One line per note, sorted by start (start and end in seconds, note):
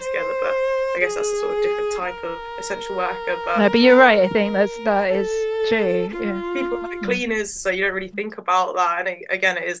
0.00 1.00 C5
1.00 2.02 G#4
2.02 5.08 A#4
5.08 6.10 A4
6.12 7.14 F4